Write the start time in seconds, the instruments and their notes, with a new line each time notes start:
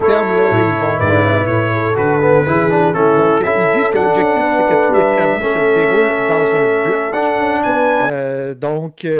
0.00 tuba A3, trombone E4, horn A4, trumpet C#5
0.50 tuba A2
0.97 tuba G#2, horn B4, trumpet D5
1.46 tuba A2, trumpet C#5
1.73 horn A4
1.94 tuba D3, trombone F#4, trumpet B4
2.21 trombone B3
2.45 tuba E3, trombone E4, horn G#4
2.70 trombone D4
2.93 tuba A3, trombone C#4, horn E4, trumpet A4
3.43 tuba C#4, trombone E4, horn A4, trumpet E5
3.93 trombone D4, tuba D4, trumpet F#5
4.19 tuba C#4
4.40 tuba B3, horn B4
4.67 tuba A3
4.89 tuba G3, trumpet E5
5.40 tuba A3, trombone C#4, horn A4
7.12 tuba D4, trombone D4, trumpet F#5
7.38 tuba C#4
7.62 tuba B3, horn B4, trumpet G#5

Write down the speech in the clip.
terme, là, ils vont. euh, euh, donc, euh, ils disent que l'objectif, c'est que tous les travaux se déroulent dans un bloc. Donc,